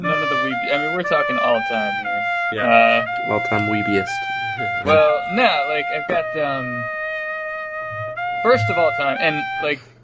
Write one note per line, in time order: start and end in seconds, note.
0.03 0.49 D5
0.49 1.00 F5
1.03 1.54 D5
1.54 2.04 G5
2.04 2.55 F5
2.57 3.06 D#5
3.06 4.07 F5
4.07 4.57 G5
4.58 4.83 F5
4.87 4.97 G5
4.97 5.08 G#5
5.08 6.09 F5
6.12 8.16 D#5
8.16 9.14 F5
9.14 9.65 G5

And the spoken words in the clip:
none of the weeb. I mean, we're talking all time here. Yeah. Uh, all time weebiest. well, no, like I've got um, first of all time, and like,